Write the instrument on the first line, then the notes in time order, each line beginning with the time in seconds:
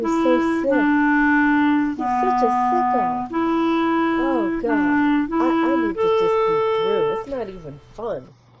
clarinet
0.00 E4
0.67 D4
1.96 B3
3.30 E4
4.64 D4
5.28 E4
5.94 A4